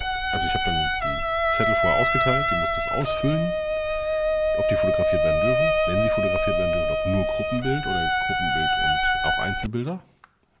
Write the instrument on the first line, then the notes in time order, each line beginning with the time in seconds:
violin
0.00 F#5
1.00 E5
3.04 D#5
7.61 F#5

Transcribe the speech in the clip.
also ich habe dann die Zettel vorher ausgeteilt, die mussten das ausfüllen, ob die fotografiert werden dürfen, wenn sie fotografiert werden dürfen, ob nur Gruppenbild oder Gruppenbild und auch Einzelbilder.